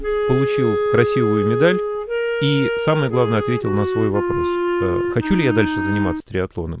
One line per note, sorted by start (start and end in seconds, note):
0.00 2.06 G#4
2.06 3.09 A#4
3.09 3.61 G#4
3.62 4.11 F#4
4.11 5.15 F4
5.18 6.20 D#4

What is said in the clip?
получил красивую медаль, и самое главное, ответил на свой вопрос. Э, хочу ли я дальше заниматься триатлоном?